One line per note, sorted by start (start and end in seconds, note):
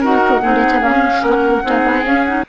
0.00 0.44 D#4
0.00 0.42 F#4
0.00 0.41 A#4
0.00 0.83 F#5
0.42 0.80 C4
0.42 0.82 D#4
0.42 1.22 G#4
0.80 1.21 C#4
0.80 1.63 C#4
0.80 1.23 F5
1.22 1.63 A#3
1.22 1.62 A#4
1.22 2.05 F#5
1.63 2.04 C4
1.63 2.03 D#4
1.63 2.44 G#4
2.03 2.23 C#4
2.03 2.44 C#4
2.03 2.24 F5
2.24 2.44 D#4
2.24 2.44 F#5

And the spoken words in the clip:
mal gucken. Der hat aber auch noch Schrottloot dabei.